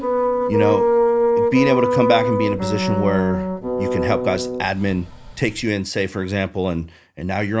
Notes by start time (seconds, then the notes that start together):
0.00 B3
0.51 A#3
1.51 B3
2.58 F#3
3.60 B2